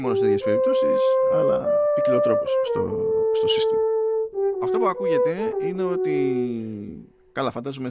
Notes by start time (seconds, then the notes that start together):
0.00 G4
0.40 C5
1.63 D5
2.45 C5
2.66 A#4
2.88 A4
4.33 G4
4.53 F#4
4.94 B4
5.37 A4
5.52 G4
5.73 F#4